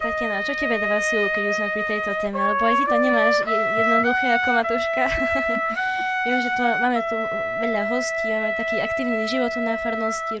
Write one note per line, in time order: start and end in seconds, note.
0.00 2.31 D#5
2.33 2.86 C#5
2.86 3.44 D5
3.46 4.04 E5
4.04 4.62 F#5
4.63 5.75 E5
5.75 6.91 F#5
6.94 10.39 E5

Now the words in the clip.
Tatiana, čo tebe dáva silu, keď už sme pri tejto téme? Lebo aj ty to nemáš jednoduché ako Matúška. Viem, že tu máme tu veľa hostí, máme taký aktívny život na farnosti,